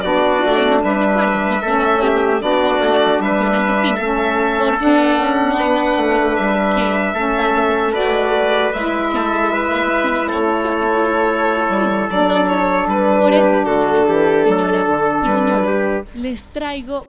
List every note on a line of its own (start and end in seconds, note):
0.00 0.43 B3
0.00 1.61 D4
0.00 0.83 F#4
0.00 0.79 D5
0.45 0.83 A3
0.83 1.62 G3
0.83 1.61 B4
0.83 2.41 E5
1.61 2.41 A3
1.61 2.39 C#4
1.61 2.01 A4
2.02 2.41 G4
2.39 2.78 B3
2.39 3.97 D4
2.39 3.23 F#4
2.39 3.20 D5
2.78 3.17 A3
3.19 3.98 G3
3.19 3.95 B4
3.19 4.78 E5
3.95 4.79 A3
3.95 4.79 C#4
3.95 5.53 A4
4.79 7.14 D4
4.79 5.18 D4
4.79 6.36 F#5
5.18 5.56 C#4
5.56 5.95 B3
5.56 7.13 B4
5.96 6.36 A3
6.36 7.13 G3
6.36 7.93 E5
7.13 8.71 A3
7.13 7.92 C#4
7.13 7.92 A4
7.92 8.71 F#4
7.92 9.10 B4
7.92 8.72 D5
8.72 10.32 G#3
8.72 12.09 E4
8.72 10.29 E5
9.14 9.52 A4
9.52 10.28 B4
10.28 11.69 A3
10.28 13.24 A4
10.28 12.09 C#5
11.69 12.08 G3
12.09 12.86 F#3
12.09 16.04 D4
12.09 12.47 D5
12.47 12.87 C#5
12.86 13.65 G3
12.86 13.64 B4
13.28 13.65 G4
13.64 14.04 D3
13.64 14.04 F#4
13.64 15.22 A4
14.08 14.47 E3
14.08 14.47 G4
14.47 14.86 F#3
14.47 15.66 A4
14.86 15.25 D3
15.25 16.04 G3
15.25 16.03 B4
15.66 16.06 G4